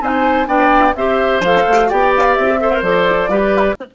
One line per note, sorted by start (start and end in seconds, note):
0.00 0.47 C4
0.00 0.46 D#4
0.00 0.47 C5
0.00 0.47 G#5
0.46 0.94 B3
0.46 0.93 D4
0.46 0.94 D5
0.46 0.94 G5
0.95 1.40 C4
0.95 1.43 G4
0.95 1.89 C5
0.95 1.42 E5
1.40 1.63 F3
1.40 1.89 A4
1.40 1.89 F5
1.68 1.91 A3
1.89 2.37 B3
1.89 2.59 G4
1.89 2.59 D5
1.89 2.12 G5
2.16 2.34 F5
2.34 2.81 C4
2.34 2.81 E5
2.59 2.71 A4
2.59 3.30 C5
2.72 2.83 A#4
2.81 3.28 F3
2.81 3.29 A4
2.81 3.75 D5
3.28 3.75 G3
3.28 3.75 G4
3.28 3.75 B4